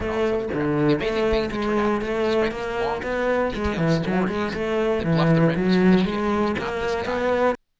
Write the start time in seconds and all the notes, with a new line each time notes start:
0.00 A3
0.53 D3
0.99 A3
1.51 G#3
2.01 A3
2.51 A#3
3.03 B3
3.55 G#3
3.77 E3
4.06 F#3
4.27 G#3
4.53 A3
5.04 E3
5.55 F#3
6.05 G#3
6.58 A#3
7.05 B3